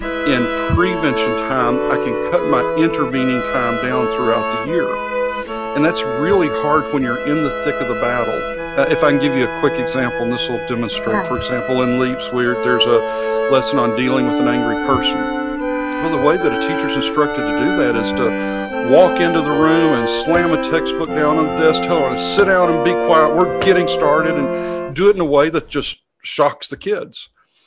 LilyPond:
<<
  \new Staff \with { instrumentName = "violin" } { \time 4/4 \tempo 4 = 77 e''4 cis''4 b'2 | e''4 cis''4 b'4 cis''4~ | cis''4 e''2 gis''4~ | gis''2 e''2 |
cis''2 fis''2 | g''2 fis''4 g''4~ | g''2. f''4~ | f''4 d''4 c''2 | }
  \new Staff \with { instrumentName = "clarinet" } { \time 4/4 b'4 a'2 gis'8 a'8 | b'4 a'4 b'4 a'4~ | a'4 b'2.~ | b'1 |
a'1 | b'4 a'2 b'4 | c''4 d''4 c''8 g'8 a'4~ | a'4 f'4 g'4 f'4 | }
  \new Staff \with { instrumentName = "clarinet" } { \time 4/4 e'2 fis'4 e'4~ | e'1~ | e'1~ | e'1~ |
e'2 d'2~ | d'4 e'4 d'2 | c'4 f'4 e'4 c'4~ | c'4 ais2 a4 | }
  \new Staff \with { instrumentName = "bassoon" } { \time 4/4 gis4 a4 d4 e4 | gis4 a4 gis4 a4~ | a4 gis2 e4~ | e2 gis2 |
a2 d'4 c'4 | b4 cis'4 d'4 g4 | a4 ais4 c'4 f4~ | f4 ais4 e4 f4 | }
>>